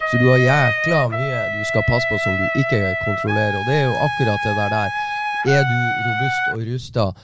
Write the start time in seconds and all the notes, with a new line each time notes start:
0.00 D#5
1.11 E5
3.27 G#5
5.46 F#5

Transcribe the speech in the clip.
Så du har jækla mye du skal passe på som du ikke kontrollerer, og det er jo akkurat det der der. Er du robust og rusta